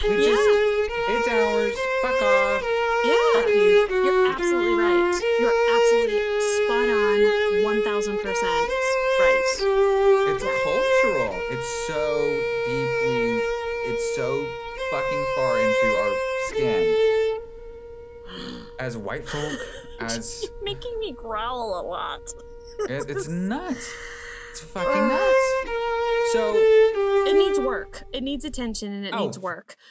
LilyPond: \new Staff \with { instrumentName = "violin" } { \time 4/4 \tempo 4 = 69 gis'4 ais'4 c''4 ais'4 | gis'8 fis'8 f'4 ais'4 gis'4~ | gis'4. ais'8 c''4 g'4 | c''4 ais'2.~ |
ais'4 c''2 a'4 | ais'1~ | ais'1~ | ais'8 c''4 ais'4 a'8 g'4 | }